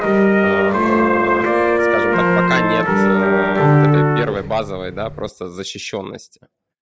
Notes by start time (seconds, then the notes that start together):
0.00 G3 G4 A#4 D#5
0.72 A3 F4 C5
1.44 A#3 D5
1.78 A#4
2.13 F3 C5
2.49 D#4 A4
2.85 G3 D4 A#4
3.21 G4
3.56 D3 A4
3.92 F#4